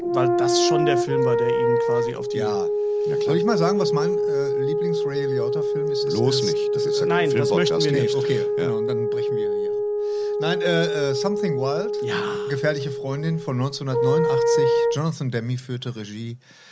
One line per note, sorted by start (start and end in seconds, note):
0.00 1.07 F4
1.07 2.14 A#4
2.15 13.90 G#4
13.90 14.98 A#4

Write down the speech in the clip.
weil das schon der Film war, der ihn quasi auf die. Ja. Ja, klar. Soll ich mal sagen, was mein äh, Lieblings-Ray Liotta-Film ist? Ist, nicht. Das ist ja Nein, kein das möchten wir Nee, nicht. okay, Ja. genau, und dann brechen wir hier ab. Nein, äh, äh, Something Wild, Ja. Gefährliche Freundin von 1989. Jonathan Demme führte Regie